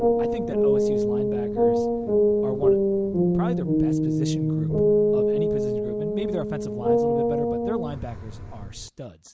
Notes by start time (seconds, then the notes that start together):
0.00 A#3
0.51 G#3
1.56 A#3
2.06 G#3
2.61 G3
3.13 F3
3.64 D#3
4.73 G#3
6.82 A#3